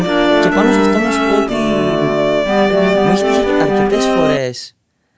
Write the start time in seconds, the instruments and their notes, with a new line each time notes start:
0.00 cello A#3, clarinet D4, horn F4, violin D5
0.29 cello A3
0.51 cello G3, horn A#4, violin E5
0.98 cello A3, clarinet C#4, horn A4
1.25 horn G4
1.48 cello D3, clarinet A3, horn F#4, violin D5
2.45 cello G3, clarinet B3, horn G4
2.71 cello F#3, clarinet A3
2.94 cello G3, clarinet B3
3.19 cello A3, clarinet C4
3.43 cello B3, clarinet D4
3.66 cello G3, clarinet B3
3.90 cello C4, clarinet C4, violin D#5